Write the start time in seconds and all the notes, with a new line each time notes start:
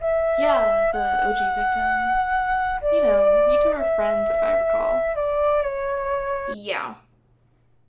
0.00 E5
0.92 F#5
2.81 D5
3.77 E5
5.15 D5
5.62 C#5